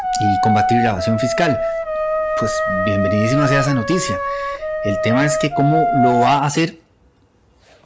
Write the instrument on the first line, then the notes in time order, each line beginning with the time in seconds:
flute
0.00 F#5
0.94 E5
1.84 D#5
3.66 C#5
4.57 D#5
5.49 F5